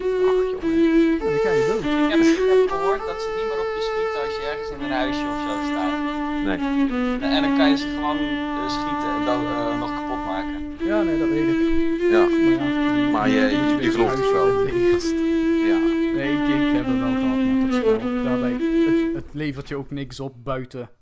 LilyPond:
\new Staff \with { instrumentName = "viola" } { \time 4/4 \tempo 4 = 100 fis'4 e'4 a'4 d'8 e'8 | fis'8 g'8 a'2. | d'2. cis'8 b8 | cis'4 d'2.~ |
d'2 e'2 | f'8 e'8 d'4 c'8 d'8 e'16 f'16 g'8~ | g'8 f'8 e'2 d'4 | c'4. b16 a16 b4 e'4 | }